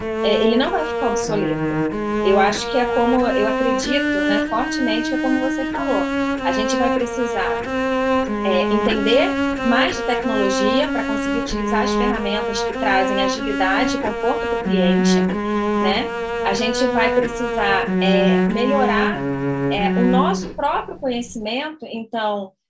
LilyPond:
\new Staff \with { instrumentName = "cello" } { \time 4/4 \tempo 4 = 94 a4 ais4 dis4 gis4 | ais4 c'4 d'4 dis'4~ | dis'4 cis'4 c'4 ais4 | c'4 gis4 cis'4 c'8 ais8 |
c'4 cis'4 gis4 ais4 | c'4 cis'4 ais4 fis4 | gis4 ais4 b4 ais4 | fis4 gis4 cis4 fis4 | }